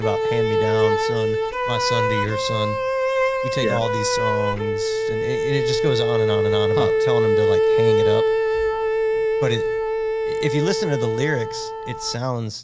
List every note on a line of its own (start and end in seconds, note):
0.01 1.52 A4
1.52 2.28 B4
2.29 3.80 C5
3.80 4.56 B4
4.58 12.16 A4